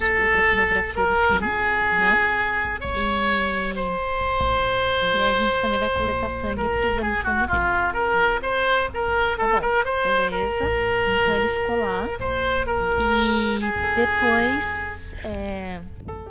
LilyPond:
\new Staff \with { instrumentName = "oboe" } { \time 4/4 \tempo 4 = 128 a'2 ais'4 gis'4~ | gis'2 cis''2 | c''1~ | c''2 ais'4 gis'8 fis'8 |
f'4 ais'4 c''4 ais'4 | a'8 ais'8 c''4 ais'2~ | ais'2 c''4 ais'4~ | ais'4 gis'2. | }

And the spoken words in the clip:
ultrassonografia dos rins, né? E, e a gente também vai coletar sangue para o exame de sangue dele. Tá bom, beleza. Então ele ficou lá e depois, é,